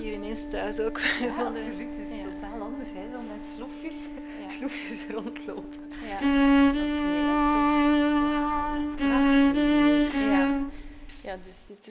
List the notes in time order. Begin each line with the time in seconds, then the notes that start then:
0.00 D4
6.21 C#4
6.73 D4
8.99 C#4
9.54 D4
10.12 C#4